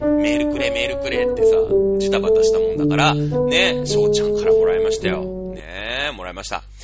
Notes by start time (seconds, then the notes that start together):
0.00 D4
0.56 C#4
1.14 B3
1.37 A3
1.69 G3
2.23 A3
2.75 D3
3.31 B3
3.88 G#3
4.43 A3
5.03 F#3